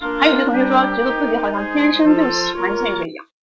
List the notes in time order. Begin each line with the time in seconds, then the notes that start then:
0.00 A#3 D4 F4 A#4
0.51 G3 G4
1.00 D#3 D#4
1.53 G#3 G#4 C5
2.03 F3 F4 A4
2.54 A#3 A#4 C#5